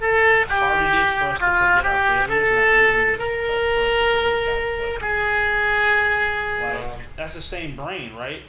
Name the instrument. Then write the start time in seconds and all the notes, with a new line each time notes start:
oboe
0.00 A4
0.48 G4
1.40 F4
1.82 G4
2.28 A4
3.18 A#4
5.01 G#4